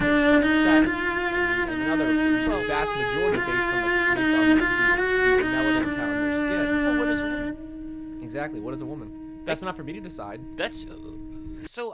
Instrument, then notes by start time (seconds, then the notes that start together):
cello
0.00 D4
0.42 D#4
0.84 F4
1.67 D#4
2.50 G#4
3.35 F4
4.16 D#4
4.59 F4
4.97 F#4
5.41 D#4
5.83 D4
7.50 D#4